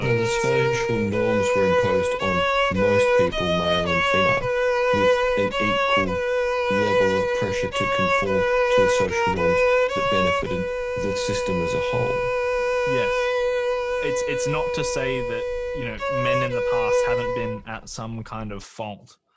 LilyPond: \new Staff \with { instrumentName = "violin" } { \time 4/4 \tempo 4 = 109 ais'2 b'2 | cis''4 b'4 dis''4 cis''4 | b'2 cis''4 b'4~ | b'2 cis''4 b'4~ |
b'8 ais'8 b'4 cis''4 b'4~ | b'1~ | b'1~ | b'4 cis''4 b'2 | }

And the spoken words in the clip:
Well, the social say. norms were imposed on most people, male and female, with an equal level of pressure to conform to the social norms that benefited the system as a whole. Yes, it's it's not to say that you know men in the past haven't been at some kind of fault,